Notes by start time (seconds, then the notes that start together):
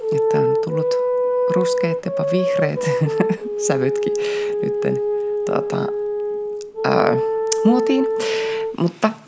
0.00 A4
0.67 B4
2.03 C#5
2.73 B4
3.03 A4
3.37 G#4
6.74 A4